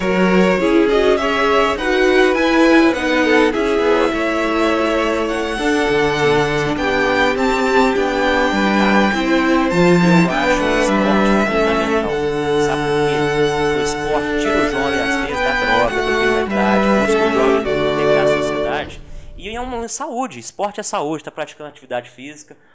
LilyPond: <<
  \new Staff \with { instrumentName = "violin" } { \time 4/4 \tempo 4 = 102 cis''4. dis''8 e''4 fis''4 | gis''4 fis''4 e''2~ | e''4 fis''2~ fis''8 g''8~ | g''8 a''4 g''2~ g''8~ |
g''8 a''4 g''8 fis''8 e''4.~ | e''8 fis''2.~ fis''8~ | fis''8 e''8 fis''4 g''4 fis''4 | e''2 d''2 | }
  \new Staff \with { instrumentName = "violin" } { \time 4/4 ais'4 gis'4 cis''4 b'4~ | b'4. a'8 gis'4 cis''4~ | cis''4. a'2 g'8~ | g'2~ g'8 b'4 c''8~ |
c''4. b'2 a'8~ | a'1~ | a'2 b'4 fis'4 | b'4 a'8 g'8 fis'2 | }
  \new Staff \with { instrumentName = "viola" } { \time 4/4 fis'4 e'8 fis'8 gis'4 fis'4 | e'4 dis'4 e'2~ | e'4. d'2~ d'8~ | d'8 c'4 d'2 e'8~ |
e'8 f'8 e'8 d'2 cis'8~ | cis'8 d'2.~ d'8~ | d'1~ | d'4 cis'4 a2 | }
  \new Staff \with { instrumentName = "cello" } { \time 4/4 fis4 cis'2 dis'4 | e'4 b4 cis'8 b8 a4~ | a4. d'8 d4. b8~ | b8 c'4 b4 g4 c'8~ |
c'8 f4 b8 a8 g4 a8~ | a8 d2.~ d8 | d'4 cis'4 b4 a4 | g4 a4 d2 | }
>>